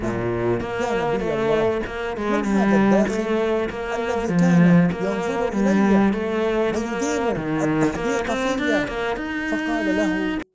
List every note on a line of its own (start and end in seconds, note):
0.02 0.60 A#2
0.60 1.20 A#3
1.20 1.81 A3
1.86 2.17 A#3
2.17 2.44 G#3
2.44 3.05 G3
3.08 3.69 A3
3.69 4.28 A#3
4.28 4.90 F3
4.91 5.52 A#3
5.52 6.13 G3
6.13 6.74 A3
6.74 7.35 A#3
7.36 7.94 D#3
7.94 8.25 A#3
8.27 8.58 C4
8.58 8.87 D4
8.87 9.16 A#3
9.16 10.38 D#4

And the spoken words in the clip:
له يا نبي الله من هذا الداخل الذي كان ينظر إلي ويديم التحديق في؟ فقال له